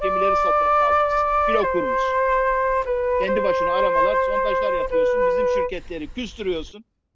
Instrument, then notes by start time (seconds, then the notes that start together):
flute
0.00 D5
1.62 C5
2.85 B4
3.26 C5
4.90 B4